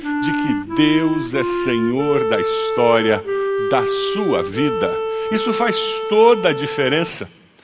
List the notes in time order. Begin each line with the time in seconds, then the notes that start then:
0.00 D4
0.66 E4
1.31 F4
1.95 A4
3.24 G4
4.52 A4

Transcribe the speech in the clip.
de que Deus é Senhor da história da sua vida. Isso faz toda a diferença.